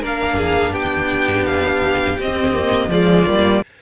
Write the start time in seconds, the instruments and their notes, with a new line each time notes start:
0.00 cello A#3, viola D4, violin A#4 F5
0.36 violin G#4
0.72 cello B3, violin G4 G5
1.45 violin F5
2.19 cello C4, viola C4, violin D#5
2.53 viola A#3
2.87 cello F3, viola G#3, violin F4 D5
3.26 cello G3, viola A#3